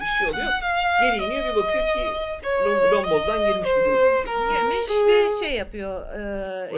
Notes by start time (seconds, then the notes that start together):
0.00 G#5
0.33 F#5
0.61 F5
1.18 D#5
2.43 C#5
3.03 D#5
3.64 C5
4.26 A#4
4.87 G#4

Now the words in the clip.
bir şey oluyor. Geri iniyor bir bakıyor ki lom, lombozdan girmiş bizim girmiş ve şey yapıyor e,